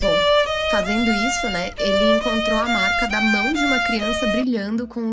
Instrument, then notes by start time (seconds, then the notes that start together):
violin
0.02 D5
0.46 D#5
0.85 F5
1.77 D5
2.20 D#5
2.65 F5
3.09 G5
3.54 F5
3.98 D#5